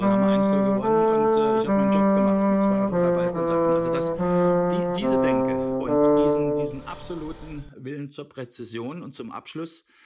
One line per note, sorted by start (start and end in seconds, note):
0.00 0.81 G3
0.81 1.64 A3
1.66 2.91 G3
2.91 3.32 F3
3.33 4.16 E3
4.17 5.00 F3
5.00 5.83 C3
5.86 6.69 D3